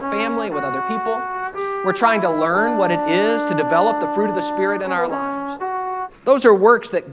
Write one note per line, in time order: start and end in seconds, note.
0.00 0.51 C#4
0.51 1.53 F#4
1.54 2.01 G4
2.01 2.51 E4
2.55 4.84 D4
4.84 4.95 C#4
4.95 5.08 B3
5.10 5.60 C#4
5.60 6.10 F#4